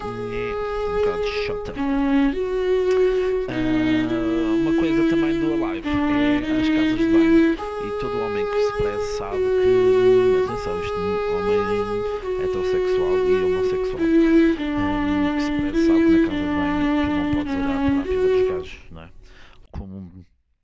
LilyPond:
\new Staff \with { instrumentName = "viola" } { \time 4/4 \tempo 4 = 103 gis'2. cis'4 | fis'2 dis'4 e'4~ | e'2 d'4 dis'4 | e'4 gis'2. |
fis'2 gis'2~ | gis'4 fis'2. | e'4 d'2 e'4 | d'2 cis'4 fis'4 | }